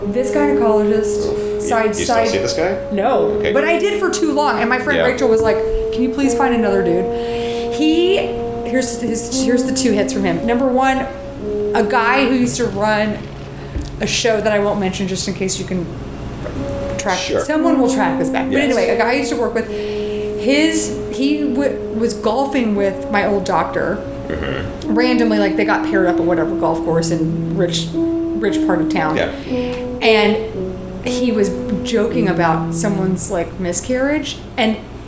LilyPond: \new Staff \with { instrumentName = "tuba" } { \time 4/4 \tempo 4 = 58 gis2 cis'4 gis4~ | gis4 a4 ais2~ | ais4 c'4 cis'4 gis4 | cis1 |
cis'4 c'4 ais4 gis4~ | gis2 cis'2 | dis'4 e'4 e4 e'8 dis'8 | cis'8 b8 a8 fis8 b4 e4 | }